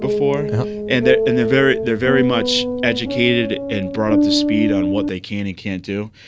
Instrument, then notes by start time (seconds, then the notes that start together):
tuba
0.00 G#3
1.00 A3
2.04 B3
3.05 C#4
4.08 D4